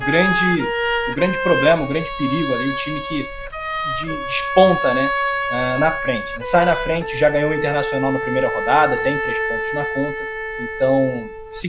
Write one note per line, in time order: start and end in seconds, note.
0.00 0.57 G#4
0.57 1.16 A#4
1.17 1.75 C5
1.75 3.50 C#5
3.51 4.06 D#5
4.06 6.39 C#5
6.39 6.98 B4
7.00 11.63 A4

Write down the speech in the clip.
grande, o grande problema, o grande perigo ali, o time que de, desponta, né? Uh, na frente. Né? Sai na frente, já ganhou o Internacional na primeira rodada, tem três pontos na conta. Então, se